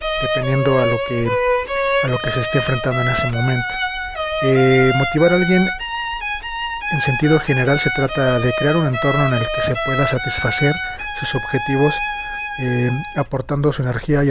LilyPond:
\new Staff \with { instrumentName = "violin" } { \time 4/4 \tempo 4 = 145 dis''4 cis''2 b'4 | cis''4 dis''2 e''4 | fis''2 dis''4 f''4~ | f''8 fis''4. ais''4 gis''8 ais''8~ |
ais''8 gis''4 fis''8 gis''8 fis''4 dis''8~ | dis''4. e''4 dis''4 e''8~ | e''8 fis''2 gis''4.~ | gis''1 | }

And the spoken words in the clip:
dependiendo a lo que, a lo que se esté enfrentando en ese momento. Eh, motivar a alguien en sentido general se trata de crear un entorno en el que se pueda satisfacer sus objetivos eh, aportando su energía y